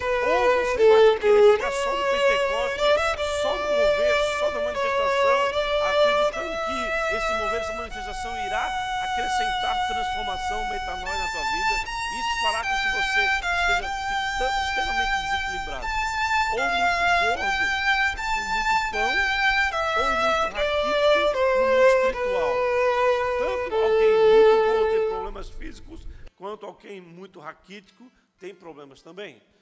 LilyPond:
\new Staff \with { instrumentName = "violin" } { \time 4/4 \tempo 4 = 76 b'4 a'8 gis'8 cis''4. d''16 e''16 | d''2 cis''4 d''4 | e''2 fis''2~ | fis''2 a''4 ais''4 |
g''4 f''8 g''2~ g''8 | a''4 f''4 g''4 a''4 | g''4 e''4 d''4 c''4 | b'2 a'2 | }